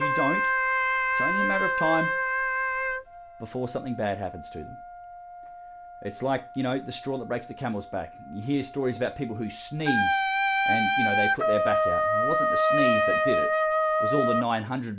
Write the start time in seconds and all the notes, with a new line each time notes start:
0.00 C5
3.04 F5
9.85 G5
11.39 D#5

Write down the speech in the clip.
you don't, it's only a matter of time before something bad happens to them. It's like, you know, the straw that breaks the camel's back. You hear stories about people who sneeze and, you know, they put their back out. Well, it wasn't the sneeze that did it. It was all the 900